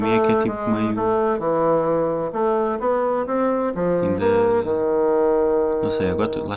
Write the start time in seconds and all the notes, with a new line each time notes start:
0.00 A3
0.46 G#3
0.96 A3
1.38 E3
2.32 A3
2.79 B3
3.26 C4
3.74 F3
4.19 A#3
4.63 D#3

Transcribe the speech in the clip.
mim é que é tipo meio. Ainda. Não sei, agora lá